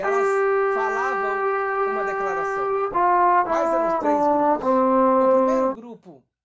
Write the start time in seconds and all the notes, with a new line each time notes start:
0.03 G4
2.93 F4
3.45 E4
4.01 D4
4.61 C4